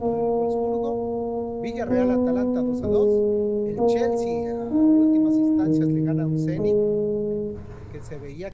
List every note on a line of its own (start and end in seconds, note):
0.00 1.87 A#3
1.88 2.82 B3
2.82 3.76 G#3
3.78 4.70 A#3
4.70 5.62 D#4
5.62 6.56 D#3
6.57 7.51 G#3